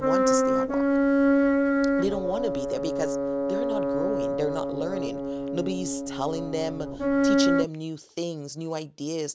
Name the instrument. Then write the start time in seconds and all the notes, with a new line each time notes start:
bassoon
0.00 C4
0.67 C#4
2.06 C#3
6.98 C#4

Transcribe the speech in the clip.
want to stay at work. They don't want to be there because they're not growing, they're not learning. Nobody's telling them, teaching them new things, new ideas.